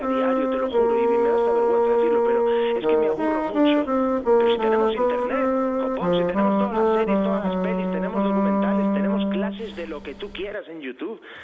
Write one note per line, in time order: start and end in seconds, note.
0.00 0.71 C4
0.72 2.80 A#3
2.80 3.16 D#3
3.16 3.52 D#4
3.53 3.85 D4
3.85 4.20 C4
4.24 4.57 A#3
4.57 4.92 A3
4.95 5.29 B3
5.29 5.99 C4
6.00 6.33 F3
6.33 6.68 G3
6.71 7.06 A3
7.06 7.41 G3
7.41 8.12 F#3
8.12 9.54 G3